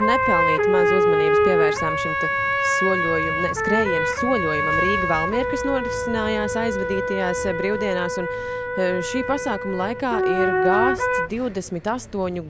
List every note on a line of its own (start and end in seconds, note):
0.00 0.58 C5
0.58 1.76 G#4
1.76 3.54 C#5
3.55 3.85 A4
3.85 4.14 B4
4.16 5.31 C#5
5.31 10.07 B4
10.11 10.98 F#4
10.98 11.28 B4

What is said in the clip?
nepelnīti maz uzmanības pievērsām šim soļojum, ne, skrējienu soļojumam Rīgā Valmierā, kas norisinājās aizvadītajās eh, brīvdienās. Un, eh, šī pasākuma laikā ir gāsts 28